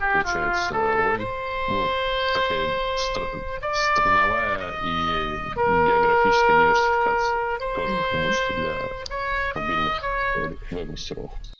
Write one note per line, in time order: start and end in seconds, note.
0.00 0.24 G4
0.24 0.72 F4
0.72 1.18 A4
1.18 3.60 C5
3.61 4.58 D5
4.59 5.56 D#5
5.56 7.59 A#4
7.59 9.05 C5
9.09 9.54 C#5
9.54 10.01 D#5
10.01 10.50 C#5